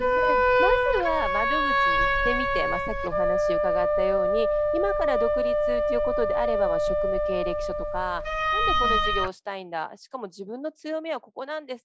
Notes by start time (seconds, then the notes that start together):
0.00 B4
1.03 C#5
3.10 D5
8.24 D#5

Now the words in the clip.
でまずは窓口に行ってみて、まあ、さっきお話伺ったように、今から独立ということであれば、まあ、職務経歴書とか、なんでこの事業をしたいんだ、しかも自分の強みはここなんです。